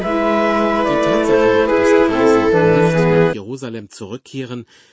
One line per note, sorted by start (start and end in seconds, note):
0.00 0.86 G#3
0.00 2.09 E4
0.00 1.25 B4
0.00 0.84 E5
0.84 1.69 A3
0.84 1.26 D5
1.27 1.67 A4
1.27 1.66 C5
1.66 2.52 E4
1.66 2.08 G#4
1.66 2.08 B4
2.09 2.49 C4
2.09 2.92 A4
2.09 2.52 A4
2.49 3.33 E3
2.49 2.91 D4
2.49 3.33 B4
2.92 3.33 B3
2.92 3.33 G#4